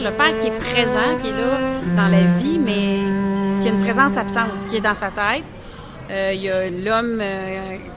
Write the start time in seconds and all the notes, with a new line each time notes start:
0.00 A3
0.63 B3
1.20 C4
1.85 F3
2.41 G3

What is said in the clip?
Le père qui est présent, qui est là dans la vie, mais qui a une présence absente, qui est dans sa tête. Euh, il y a l'homme euh,